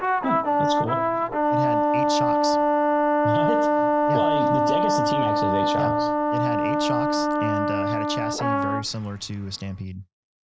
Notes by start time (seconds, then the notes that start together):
0.00 F#4
0.23 E4
0.44 D4
0.87 E4
1.32 D4
8.40 C#4